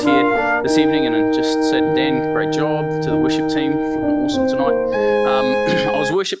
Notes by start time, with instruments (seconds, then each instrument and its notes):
0.00 tuba D4, trombone F4, horn A#4, trumpet F5
0.34 tuba A#3, trombone D4
0.63 trombone D#4, tuba D#4, trumpet G5
1.84 tuba D#3
3.09 tuba D#4
4.01 tuba D4
4.32 tuba C4, horn C5
4.63 tuba A#3
4.91 tuba G#3, trumpet G#5